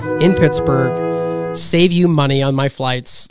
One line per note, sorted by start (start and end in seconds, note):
0.00 0.53 D#3
0.00 1.59 B3
0.00 0.54 F#4
0.00 0.54 B4
0.53 1.60 E3
0.53 1.60 E4
0.53 1.62 G#4